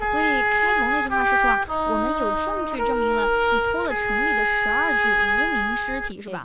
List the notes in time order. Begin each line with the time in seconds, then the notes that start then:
0.00 G#4
1.09 G4
1.67 D#4
2.78 A#4
3.89 G#4